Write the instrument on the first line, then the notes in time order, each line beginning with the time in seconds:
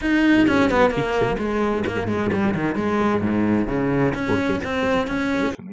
cello
0.01 D#4
0.47 C#4
0.70 B3
0.90 A#3
1.37 G#3
1.86 A#3
2.07 G#3
2.32 G3
2.54 D#3
2.75 G#3
3.21 G#2
3.67 C#3
4.14 C#4
4.63 C4
5.07 C#4